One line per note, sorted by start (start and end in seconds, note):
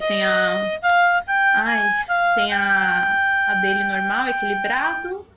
0.00 0.80 D#5
0.82 1.23 F5
1.26 1.65 G5
1.65 2.06 G#5
2.07 2.48 F5
2.48 5.13 G5